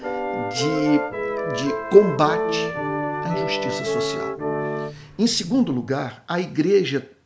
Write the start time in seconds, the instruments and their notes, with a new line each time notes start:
0.00 tuba B3, trombone D4, horn G4, trumpet F5
0.55 tuba A3, trombone C4, horn C5
0.84 trombone D4
1.09 tuba G#3, trombone E4, horn B4, trumpet E5
1.37 trumpet D5
1.65 tuba A3, horn A4, trumpet C5
1.94 tuba G3
2.19 tuba F#3, trombone A3, trumpet D5
2.44 tuba E3
2.73 tuba D3, trombone D4, horn G4
3.00 horn F#4
3.29 tuba G3, horn B4, trumpet E5
3.82 tuba A3, trombone C#4, horn A4
4.12 horn G4
4.37 tuba D3, trombone A3, horn F#4, trumpet D5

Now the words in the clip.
de, de combate à injustiça social. Em segundo lugar, a igreja